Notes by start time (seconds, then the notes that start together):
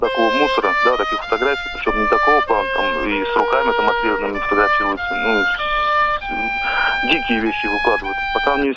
0.03 C5
0.62 D5
0.92 D#5
1.21 F5
1.85 D5
2.47 C5
3.10 A#4
4.33 D5
4.96 F5
5.58 D5
6.20 G5
7.45 G#5
8.03 G5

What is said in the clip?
такого мусора, да, таких фотографий, причем не такого плана, там и с руками там отрезанными фотографируются, ну, с, дикие вещи выкладывают. По сравнению